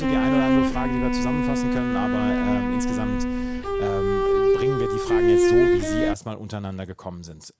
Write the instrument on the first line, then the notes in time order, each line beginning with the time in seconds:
viola
0.00 C4
0.73 B3
3.63 G4
5.07 F4
5.81 D#4